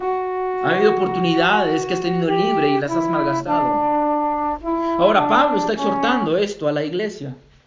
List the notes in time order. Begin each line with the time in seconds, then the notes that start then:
0.00 F#4
2.25 G4
2.85 E4
3.44 D4
4.60 E4
5.14 D4
5.72 C#4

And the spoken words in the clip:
Ha habido oportunidades que has tenido libre y las has malgastado. Ahora Pablo está exhortando esto a la iglesia.